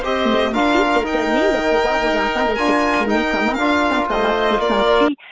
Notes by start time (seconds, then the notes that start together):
0.00 C4 G4 C5 D#5
0.52 D4 F4 A#4 F5
1.03 D#4 G5
1.54 D#3
2.03 D#4
2.54 D4 F4 G#5
3.05 D#4 G5
3.54 D4 F4 F5
4.10 A3 C5 D#5
4.59 A#3 A#4 D5